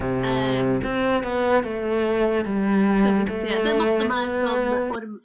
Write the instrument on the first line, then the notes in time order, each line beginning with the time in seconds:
cello
0.00 C3
0.83 C4
1.23 B3
1.63 A3
2.44 G3
3.28 A3
4.10 B3